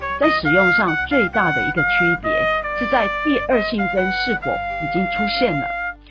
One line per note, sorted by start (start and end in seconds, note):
0.00 0.21 C#5
0.21 0.43 D#5
0.44 0.86 F5
0.86 1.08 F#5
1.10 1.32 F5
1.32 1.75 F#5
1.75 2.20 F5
2.23 2.62 D#5
2.62 3.51 D5
3.51 3.73 D#5
3.78 3.96 F5
3.96 4.40 F#5
4.41 5.96 F5